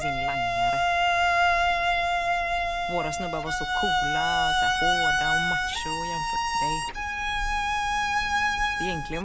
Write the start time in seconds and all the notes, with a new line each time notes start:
0.00 F5
3.45 F#5
5.74 A#5
6.94 G#5